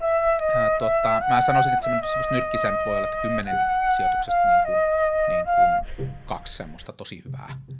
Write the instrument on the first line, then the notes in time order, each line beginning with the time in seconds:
flute
0.00 E5
0.39 D#5
0.80 E5
1.20 F#5
1.81 E5
2.01 D#5
3.44 F#5
4.27 F5
4.64 D#5
5.45 F5